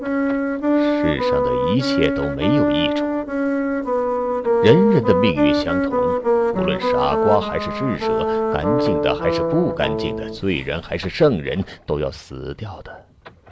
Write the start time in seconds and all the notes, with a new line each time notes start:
0.00 C#4
0.60 D4
1.17 B3
1.78 C#4
2.40 D4
3.26 C#4
3.84 B3
4.44 A#3
5.02 B3
5.35 D4
5.65 C#4
5.89 B3
6.24 A#3
6.54 F#3
6.79 B3
7.09 A3
7.39 G#3
7.99 A3
8.61 D3
9.18 E3
9.77 A2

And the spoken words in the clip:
世上的一切都没有益处。人人的命运相同，不论傻瓜还是智者，干净的还是不干净的，罪人还是圣人，都要死掉的。”